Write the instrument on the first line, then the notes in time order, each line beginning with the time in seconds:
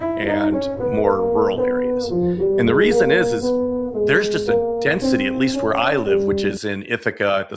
tuba
0.00 E4
0.28 D#4
0.52 C#4
0.79 B3
1.03 A#3
1.57 B3
2.10 F3
2.39 G3
2.65 G#3
2.90 A#3
3.41 B3
3.93 G#3
4.47 A#3
5.01 C4
5.53 C#4
6.05 G3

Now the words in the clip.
and more rural areas. And the reason is is there's just a density at least where I live, which is in Ithaca at the